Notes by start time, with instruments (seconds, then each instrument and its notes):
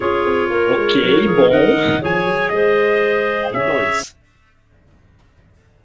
0.00 tuba C#4, clarinet F4 G#4, trumpet C#5
0.25 tuba C4
0.49 tuba A#3, clarinet A#4
0.74 tuba G#3
1.00 tuba F#3, clarinet F#4
1.24 tuba F3, clarinet G#4
1.49 tuba D#3, clarinet A#4 D#5, trumpet F#5
2.01 tuba F3, clarinet G#4 C#5, trumpet G#5
2.25 tuba F#3
2.49 tuba G#3, clarinet C5, trumpet D#5
3.53 tuba C#4, clarinet C#5, trumpet E5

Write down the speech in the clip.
Ok, bom. Tá em dois.